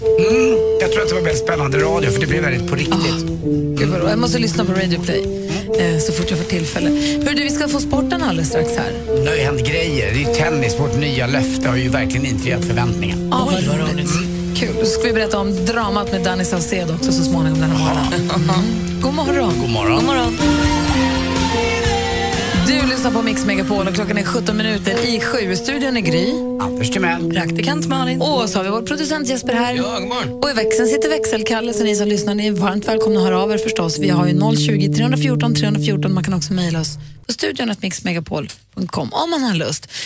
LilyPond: \new Staff \with { instrumentName = "tuba" } { \time 4/4 \tempo 4 = 53 a4. g8 f8 e8 d8 e8 | f8 g8 a4 d'4 c'8 ais8 | a4 ais4 c'4 f4~ | f4 a4 ais4 c'4 |
f4 f'8 e'8 d'8 c'8 ais4 | c'4 f4 ais4 b4 | e4 fis4 b4 a4 | gis4 a4 d2 | }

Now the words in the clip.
Mm, jag tror att det var väldigt spännande radio för det blev väldigt på riktigt. Gud vad bra. Jag måste lyssna på Radio Play Mm. eh, så fort jag får tillfälle. Hur du, vi ska få sporten alldeles strax här. Det har ju hänt grejer. Det är ju tennis. Vårt nya löfte har ju verkligen infriat förväntningen. Ah, vad roligt. roligt. Mm. Kul. Då ska vi berätta om dramat med Danny Saucedo också så småningom den här morgonen. Mm. God morgon. God morgon. God morgon. Du lyssnar på Mix Megapol och klockan är 17 minuter i sju. Studion är Gry. Anders Timell. Praktikant Malin. Och så har vi vår producent Jesper här. Ja, god morgon. Och i växeln sitter växelkalle, så ni som lyssnar ni är varmt välkomna att höra av er förstås. Vi har ju 020 314 314. Man kan också mejla oss på studion att mixmegapol.com om man har lust.